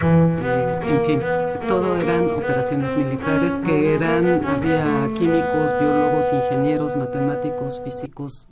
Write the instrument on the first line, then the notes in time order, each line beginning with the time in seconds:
double bass
0.01 E3
0.41 B3
0.82 A#3
1.21 B3
1.61 A#3
1.80 G#3
2.01 A#3
2.41 B3
2.80 C4
3.22 C#4
3.63 F#3
3.83 G#3
4.04 A#3
4.22 B3
4.42 C#4
4.63 B3
4.84 A3
5.23 B3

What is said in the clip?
eh, en fin, todo eran operaciones militares que eran, había químicos, biólogos, ingenieros, matemáticos, físicos,